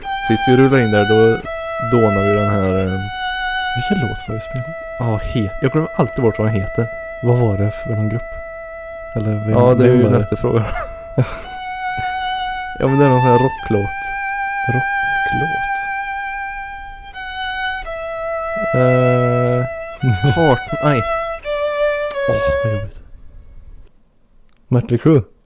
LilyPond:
\new Staff \with { instrumentName = "violin" } { \time 4/4 \tempo 4 = 84 g''4 fis''4 e''2 | fis''2 e''2~ | e''1~ | e''1 |
fis''2 a''4 g''4~ | g''1 | fis''4 e''2. | fis''4 e''4 d''4 cis''4 | }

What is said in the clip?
Sist vi rullade in där då dånade vi den här. eh, Vilken låt var vi spelade? Ja, het. Jag glömmer alltid bort vad den heter. Vad var det för någon grupp? Eller vem, ja, det är ju nästa fråga. ja, men det är någon sån här rocklåt. Rocklåt? Eh, Heart... Nej. Åh, vad jobbigt. Mötley Crüe?